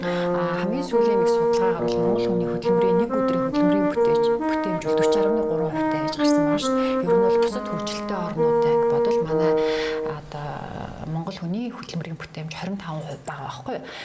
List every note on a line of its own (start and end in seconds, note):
0.00 0.88 F3
0.90 1.75 A#3
1.75 2.62 A#2
2.62 3.06 A#3
3.08 3.51 C4
3.51 3.94 D4
3.94 4.38 A#3
4.38 4.82 D#4
4.82 5.70 D#3
5.71 6.15 D#4
6.17 6.61 D4
6.61 7.05 C4
7.05 7.49 A#3
7.49 8.36 G#3
8.36 9.24 A#3
9.26 10.15 D#3